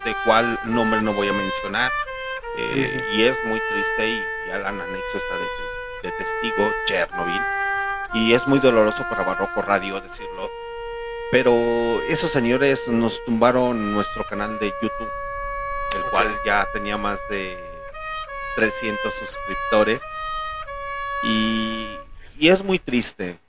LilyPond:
\new Staff \with { instrumentName = "oboe" } { \time 4/4 \tempo 4 = 87 g'4 a'8 c''4 d''8 c''8 ais'8 | a'2~ a'8. b'4~ b'16~ | b'8. a'4. g'4. f'16~ | f'2~ f'8. ais'4~ ais'16~ |
ais'2.~ ais'8. dis''16~ | dis''8. cis''2.~ cis''16~ | cis''2 dis''8 cis''8 c''4 | cis''4 dis''4 cis''2 | }